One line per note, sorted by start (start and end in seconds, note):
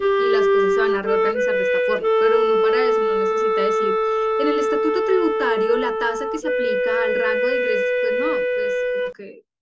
0.00 1.01 G4
1.03 1.34 A4
1.34 2.01 B4
2.01 6.39 A4
6.42 9.12 B4